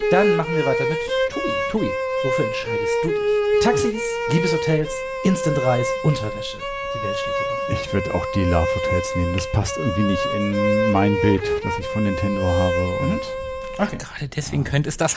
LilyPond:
\new Staff \with { instrumentName = "violin" } { \time 4/4 \tempo 4 = 137 gis'4 ais'4. c''8 cis''4 | c''2 ais'4 gis'4~ | gis'4 ais'2 c''4~ | c''2. cis''4~ |
cis''2 c''2~ | c''2 cis''2 | c''4 ais'4 gis'8 ais'8 c''4~ | c''1 | }